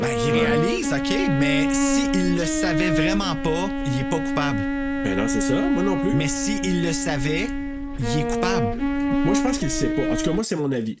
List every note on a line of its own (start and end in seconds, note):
0.00 0.80 A#3
0.83 2.40 C#4
2.40 3.20 D#4
3.20 8.00 C#4
8.01 8.79 A#3
8.79 9.59 C#4
9.61 10.40 D#4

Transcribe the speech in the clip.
Ben, il Ouais. réalise, OK, mais s'il le savait vraiment pas, il est pas coupable. Ben non, c'est ça. Moi non plus. Mais s'il le savait, il est coupable. Moi, je pense qu'il le sait pas. En tout cas, moi, c'est mon avis.